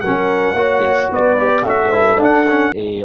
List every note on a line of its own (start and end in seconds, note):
0.00 0.54 F#3
0.00 0.56 C#4
0.00 0.56 A#4
0.00 1.09 F#5
0.54 1.08 A#3
0.54 1.37 F#4
0.54 1.10 C#5
1.10 1.65 B3
1.10 1.63 B4
1.10 1.67 D5
1.38 1.65 G4
1.63 2.20 C#4
1.63 1.92 F#4
1.63 2.72 A4
1.63 2.22 E5
1.92 2.17 E4
2.17 2.44 D4
2.17 2.72 D4
2.23 2.72 F#5
2.49 2.72 C#4